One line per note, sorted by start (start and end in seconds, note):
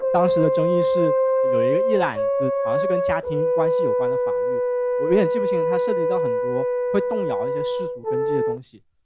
0.00 2.13 C5
2.13 3.20 C#5
3.22 8.04 B4
8.04 8.57 A4